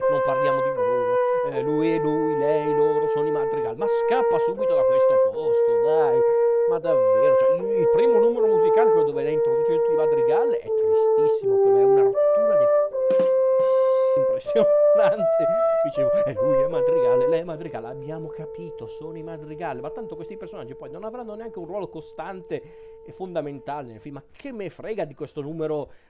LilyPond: \new Staff \with { instrumentName = "horn" } { \time 4/4 \tempo 4 = 79 c''4 b'4 a'2~ | a'4 ais'4 c''4 ais'4~ | ais'4 c''4 ais'4 a'4 | ais'2 a'4 g'4 |
d''4 c''2 d''4 | e''4 d''8 c''8 b'4 a'4~ | a'1~ | a'1 | }